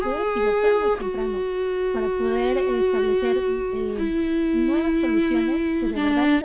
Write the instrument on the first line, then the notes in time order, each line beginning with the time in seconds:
viola
0.00 G#4
1.01 F#4
3.98 E4
5.95 D4